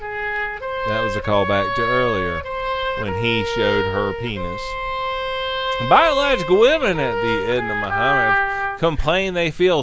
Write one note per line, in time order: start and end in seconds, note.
0.00 0.60 G#4
0.60 1.22 C5
1.22 2.43 C#5
2.43 3.05 C5
3.06 4.30 A#4
4.35 6.93 C5
6.93 7.55 A#4
7.56 7.87 G#4
7.89 8.82 G4